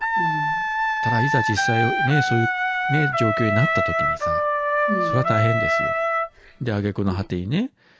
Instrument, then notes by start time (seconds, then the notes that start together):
trumpet
0.00 A5
1.56 G5
2.09 F#5
3.12 E5
4.20 D5
5.24 E5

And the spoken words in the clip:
うん。ただ、いざ実際ね、そういうね、状況になった時にさ、うん、それは大変ですよ。で、挙句の果てにね、